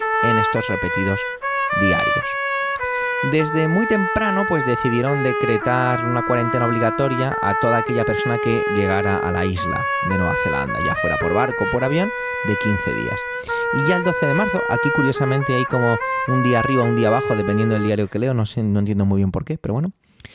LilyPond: \new Staff \with { instrumentName = "trumpet" } { \time 4/4 \tempo 4 = 107 a'4 b'4. cis''8 d''4 | cis''4 b'4 a'2~ | a'4 gis'4 e'2~ | e'4 a'4 gis'2~ |
gis'4 cis''4 b'4 cis''8 dis''8 | gis'8 ais'8 b'2. | ais'4 b'4 ais'4 gis'8 cis''8 | ais'8 c''8 cis''4 gis'2 | }